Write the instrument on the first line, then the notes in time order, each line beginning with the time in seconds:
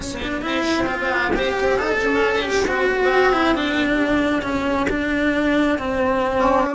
cello
0.00 C#4
0.22 D4
0.41 E4
0.86 F4
1.36 G4
1.78 A4
2.42 G4
2.67 F#4
3.33 E4
3.55 D4
4.42 C#4
4.89 D4
5.78 C4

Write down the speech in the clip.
سن الشباب كأجمل الشبان. أو